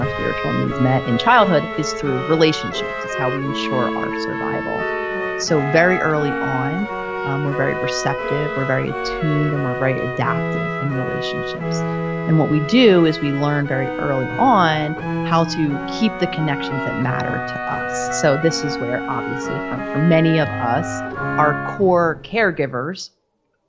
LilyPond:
<<
  \new Staff \with { instrumentName = "trumpet" } { \time 4/4 \tempo 4 = 88 dis''4 e''2 fis''4 | e''8 dis''8 cis''2 dis''4 | e''4 fis''2 dis''4 | e''4 fis''8 e''8 dis''4 e''4 |
dis''4 e''2. | fis''2 gis''4 fis''4~ | fis''8 e''8 dis''4. e''8 fis''4~ | fis''8 e''8 dis''2 cis''4 | }
  \new Staff \with { instrumentName = "oboe" } { \time 4/4 c''4 cis''2 dis''8 cis''8 | c''4 cis''4 a'2 | gis'4 fis'4 ais'4 b'4~ | b'4 cis''4 b'2~ |
b'1~ | b'1 | ais'4 fis'2. | ais'4 gis'4. fis'8 f'4 | }
  \new Staff \with { instrumentName = "clarinet" } { \time 4/4 gis'2 a'2 | gis'8 fis'8 e'2 fis'4 | b4 cis'4 fis'2 | gis'4 fis'2 gis'4 |
fis'4 gis'2. | dis'2 e'8 dis'8 cis'8 b8 | cis'4 b2 cis'4~ | cis'2 c'4 gis4 | }
  \new Staff \with { instrumentName = "double bass" } { \time 4/4 gis4 cis'8 b8 a8 gis8 fis4 | gis4 a2 gis8 fis8 | gis4 ais4 fis4 b4 | ais8 gis8 ais4 b4 e4 |
b4 e2 e'4 | b4 b,4 e4 fis4~ | fis4 b,4 b4 ais4 | gis8 fis8 gis4 gis,4 cis4 | }
>>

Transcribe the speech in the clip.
our spiritual needs met in childhood is through relationships. It's how we ensure our survival. So very early on, um, we're very receptive, we're very attuned, and we're very adaptive in relationships. And what we do is we learn very early on how to keep the connections that matter to us. So this is where obviously for, for many of us, our core caregivers